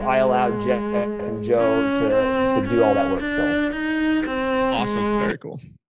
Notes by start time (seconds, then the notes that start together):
0.00 G#3
1.59 C#4
2.11 C4
2.65 C#4
3.20 D4
3.71 D#4
4.26 C4
4.76 G#3